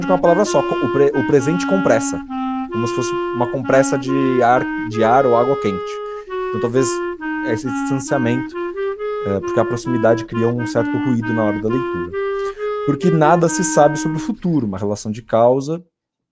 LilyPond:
\new Staff \with { instrumentName = "clarinet" } { \time 4/4 \tempo 4 = 134 cis'8 dis'8 f'4. dis'8 cis'4~ | cis'4 c'4 f'2 | cis'4 f'4 dis'4 gis'4~ | gis'2 fis'4 f'4 |
dis'4 cis'4 dis'4 f'8 g'8 | gis'4 f'4 e'4 f'8 dis'8 | d'4 dis'4 f'4 g'4 | gis'4 g'8 f'8 dis'2 | }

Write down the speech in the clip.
de que é uma palavra só, o, pre, o presente compressa, como se fosse uma compressa de ar, de ar ou água quente. Então talvez esse distanciamento, é, porque a proximidade cria um certo ruído na hora da leitura. Porque nada se sabe sobre o futuro, uma relação de causa,